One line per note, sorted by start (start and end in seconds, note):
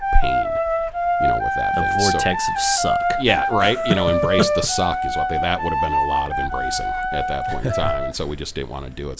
0.00 0.22 G5
0.22 0.43 F5
0.43 0.90 E5
0.93 1.39 F5
1.39 2.32 G5
2.32 2.55 A5
2.55 2.77 G5
2.77 3.23 F5
3.27 3.50 G5
3.50 3.73 F5
3.74 3.95 E5
3.95 4.65 D5
4.66 5.57 F#5
5.57 6.27 A5
6.29 6.48 G5
6.48 7.64 F#5
7.67 8.14 E5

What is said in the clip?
pain, you know, with that Mm-hmm. A thing. So- vortex of suck. yeah, right. You know, embrace the suck is what they. That would have been a lot of embracing at that point in time, and so we just didn't want to do it.